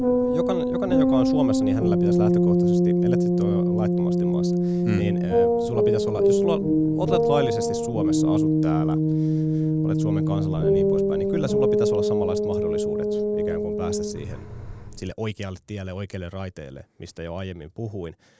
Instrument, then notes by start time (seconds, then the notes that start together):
tuba
0.00 B3
0.89 C4
1.80 F3
5.29 A#3
5.72 G#3
6.17 G3
6.61 D#3
7.07 A#3
7.93 D#3
10.61 G3
11.46 G#3